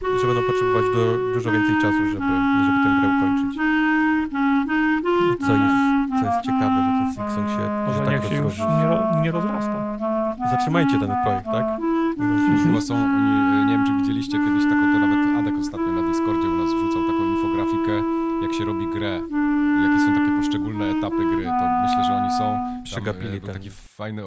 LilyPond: \new Staff \with { instrumentName = "clarinet" } { \time 4/4 \tempo 4 = 84 fis'2 dis'4 cis'4~ | cis'4 dis'4 cis'8 dis'8 f'8 cis'8~ | cis'8 c'16 ais16 c'4 gis2 | a4 gis4 a8 b8 cis'8 b8 |
a8 e'8 d'4 cis'2 | d'2 e'2~ | e'2. d'4~ | d'4 dis'8 e'8 b2 | }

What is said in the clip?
że będą potrzebować do, dużo więcej czasu, żeby, żeby tę grę ukończyć. Co, okay. jest, co jest ciekawe, że ten Silksong się Może tak się już nie, nie rozrasta. Zatrzymajcie ten projekt, tak? Niech on się... Chyba są oni, e, nie wiem czy widzieliście kiedyś taką, to nawet Adek ostatnio na Discordzie u nas wrzucał taką infografikę, jak się robi grę i jakie są takie poszczególne etapy gry, to myślę, że oni są, tam e, był ten. taki fajny